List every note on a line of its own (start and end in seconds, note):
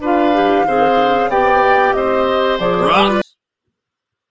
0.00 0.65 D4
0.00 0.34 F4
0.00 0.65 B4
0.00 1.30 F5
0.34 0.66 G4
0.67 1.28 C4
0.67 1.31 G#4
0.67 1.30 C5
1.28 1.93 B3
1.28 2.60 G4
1.28 1.94 D5
1.28 1.93 G5
1.93 2.59 C4
1.93 2.93 C5
1.93 2.57 D#5
2.59 2.91 F3
2.59 2.92 G#4
2.59 3.22 D5
2.92 3.22 G3
2.92 3.09 G4
2.92 3.22 B4
3.09 3.22 F4